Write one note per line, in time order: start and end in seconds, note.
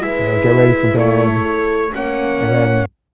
0.00 0.96 G#3
0.00 1.90 E4
0.00 0.96 B4
0.00 0.97 E5
0.96 1.93 A3
0.96 1.91 A4
0.96 1.94 C#5
1.92 2.86 A#3
1.92 2.86 C#4
1.92 2.86 C#5
1.92 2.86 F#5